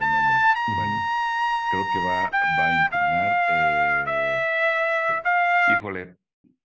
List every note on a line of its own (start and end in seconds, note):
0.00 0.55 A5
0.55 2.30 A#5
2.32 2.90 G5
2.91 4.06 F5
4.06 5.22 E5
5.24 5.80 F5